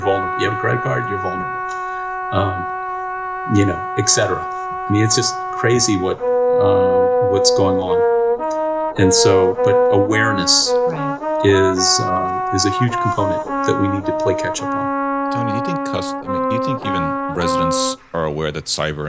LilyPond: \new Staff \with { instrumentName = "trombone" } { \time 4/4 \tempo 4 = 107 fis'1~ | fis'1~ | fis'2. b4~ | b2 ais4 dis'4 |
ais4 b4 cis'4 b8 cis'8 | dis'8 e'8 fis'2 f'8 dis'8 | cis'4 dis'4 cis'2~ | cis'4 c'4 cis'4 c'4 | }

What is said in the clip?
vulnerable. You have a credit card, you're vulnerable. Um, you know, etc. I mean, it's just crazy what uh, what's going on, and so, but awareness right. is um, is a huge component that we need to play catch up on. Tony, do you think cust- I mean, do you think even residents are aware that cyber